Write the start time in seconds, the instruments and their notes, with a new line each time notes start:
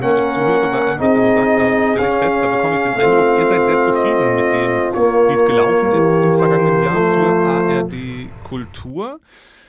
0.00 tuba A#3, trombone C#4, horn A#4, trumpet F#5
0.98 tuba C4, trombone D#4, horn G#4, trumpet D#5
1.97 tuba C#4, trombone C#4, trumpet F5
2.95 tuba A3, trombone C4, horn F4
3.94 trumpet D#5
4.93 tuba A#3, trombone A#3, trumpet C#5
5.91 tuba E3, horn G4
6.38 trumpet C5
6.89 tuba F3, trombone A3, horn F4